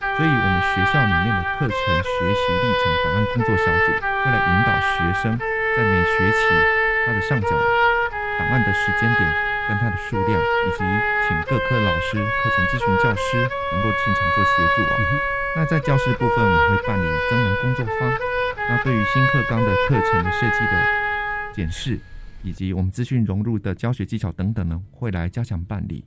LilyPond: \new Staff \with { instrumentName = "oboe" } { \time 4/4 \tempo 4 = 89 g'2~ g'8 c''8 b'4~ | b'4 a'4 g'2 | a'2. ais'4 | gis'2. ais'4 |
gis'4 c''4 cis''4 ais'8 c''8 | cis''2.~ cis''8 b'8 | ais'4 b'4. a'8 b'8 gis'8 | cis''4 b'8 a'8 gis'2 | }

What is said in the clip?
所以，我们学校里面的课程学习历程档案工作小组会来引导学生，在每学期他的上缴档案的时间点、跟他的数量，以及请各科老师、课程咨询教师能够现场做协助啊。那在教室部分，我们会办理增能工作坊。那对于新课纲的课程的设计的检视。以及我们资讯融入的教学技巧等等呢，会来加强办理。